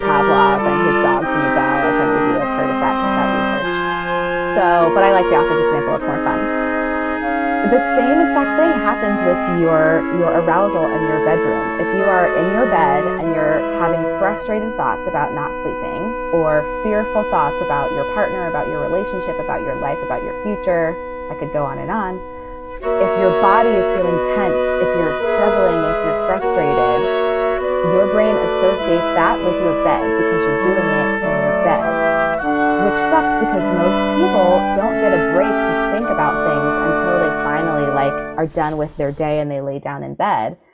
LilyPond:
<<
  \new Staff \with { instrumentName = "flute" } { \time 4/4 \tempo 4 = 50 d''4 dis''2 gis''4 | cis''4 dis''4 f''4 dis''4 | cis''2 dis''4 e''4 | fis''1~ |
fis''2. e''4 | dis''4 e''4 fis''8 e''8 d''4 | e''8 d''8 cis''4 d''8 e''8 fis''4 | e''8 fis''16 g''16 e''4 d''2 | }
  \new Staff \with { instrumentName = "oboe" } { \time 4/4 ais'8 a'8 g'4 c''2 | ais'4 gis'2.~ | gis'4 a'2 b'4~ | b'1~ |
b'2. cis''4 | b'2 cis''4 b'4~ | b'4 a'4. g'8 fis'4 | b'4 a'8 g'8 fis'2 | }
  \new Staff \with { instrumentName = "clarinet" } { \time 4/4 g'8 f'8 dis'8 d'8 c'4 f'4~ | f'4 dis'4. cis'4 c'8 | e'2 fis'4 e'4 | dis'1~ |
dis'2. fis'4~ | fis'4 gis'4 fis'2 | e'2 a4 d'4~ | d'4 cis'4 a2 | }
  \new Staff \with { instrumentName = "bassoon" } { \time 4/4 g4 c'8 ais8 gis8 g8 f4 | ais4 c'4 cis'4 gis4 | cis'8 b8 a4 gis8 fis8 gis8 e8 | b1~ |
b2. ais4 | b4 ais8 gis8 ais4 b8 a8 | gis4 a8 g8 fis8 e8 d4 | g4 a4 d2 | }
>>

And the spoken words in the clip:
Pavlov and his dogs in the bell, if any of you have heard of that, that research. So, but I like the office example, it's more fun the same exact thing happens with your your arousal in your bedroom if you are in your bed and you're having frustrated thoughts about not sleeping or fearful thoughts about your partner about your relationship about your life about your future i could go on and on if your body is feeling tense if you're struggling if you're frustrated your brain associates that with your bed because you're doing it in your bed which sucks because most people don't get a break to think about things until they finally like are done with their day and they lay down in bed